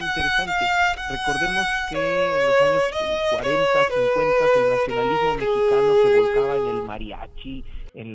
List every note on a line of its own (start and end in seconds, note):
0.00 0.47 F#5
0.47 0.96 F5
0.96 1.94 F#5
1.94 2.92 C#5
2.92 3.41 D#5
3.43 3.89 C#5
3.89 4.88 B4
4.89 5.38 A#4
5.39 6.87 G#4